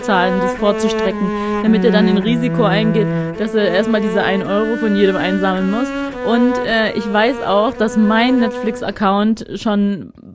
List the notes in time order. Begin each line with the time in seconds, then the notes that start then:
0.00 B3
0.57 A3
1.11 G#3
1.65 F#3
2.25 E3
3.34 A3
4.45 D4
5.58 C#4
6.12 B3
6.70 A#3
7.75 B3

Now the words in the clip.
zahlen, das vorzustrecken, damit er dann in Risiko eingeht, dass er erstmal diese 1 Euro von jedem einsammeln muss. Und äh, ich weiß auch, dass mein Netflix-Account schon